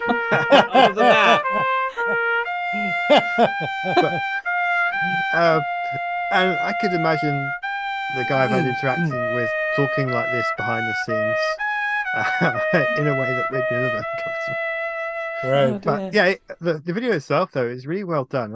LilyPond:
\new Staff \with { instrumentName = "trumpet" } { \time 4/4 \tempo 4 = 122 ais'4. c''8 d''4 c''4 | ais'4 f''2 g''4~ | g''4 f''4 g''4 f''4~ | f''2.~ f''8 g''8~ |
g''2~ g''8 dis''4.~ | dis''8 e''4 fis''4 dis''4 gis''8~ | gis''8 fis''4 dis''4 e''4 dis''8~ | dis''8 e''2.~ e''8 | }